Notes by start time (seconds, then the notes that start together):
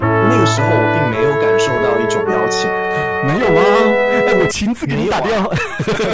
0.00 A2 C#4 E4 A4
0.56 D4 B4
1.12 A3 E4 A4 C#5
1.74 G#3
2.24 F#3 F#4 D#5
3.40 G#3 B3 G#4 E5